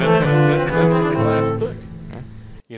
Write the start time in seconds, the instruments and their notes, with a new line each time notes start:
0.00 double bass E3, cello A3, saxophone A4, clarinet C5
0.23 double bass D3, cello D4, saxophone F4, clarinet B4
0.56 cello C4
0.69 double bass E3, cello B3, saxophone E4, clarinet G#4
0.91 cello C4
1.01 cello D4
1.13 double bass A2, cello C4, clarinet A4